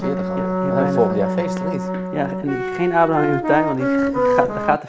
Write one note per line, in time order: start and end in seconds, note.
0.00 2.45 F#3
2.45 3.11 F#4
3.13 3.42 F4
3.42 3.75 D#4
3.78 4.11 C#4
4.13 4.46 B3
4.47 4.76 G#3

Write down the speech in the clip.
45 alweer. Ja, ja, we hebben bijna volgend jaar feest, of niet? Ja, en die, geen Abraham in mijn tuin, want die, die gaat, daar gaat de